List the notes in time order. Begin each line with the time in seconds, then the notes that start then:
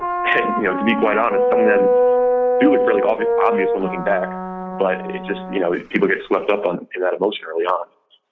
0.00 F4
0.64 C#4
1.26 B3
3.15 A#3
3.82 F#3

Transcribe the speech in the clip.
And you know, to be quite honest, some of them do look really obvious, obvious when looking back, but it just you know people get swept up on in that emotion early on.